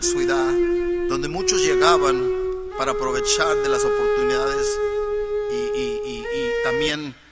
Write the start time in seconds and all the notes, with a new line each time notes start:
0.02 F4
1.36 F#4
2.70 G#4
6.24 A#4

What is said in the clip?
ciudad donde muchos llegaban para aprovechar de las oportunidades y- y también